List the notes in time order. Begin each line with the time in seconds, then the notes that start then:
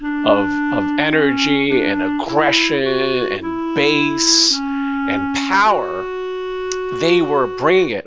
0.00 D4
1.12 C#4
1.67 D4
2.24 E4
2.82 F#4
3.40 E4
4.49 C#4
5.65 F#4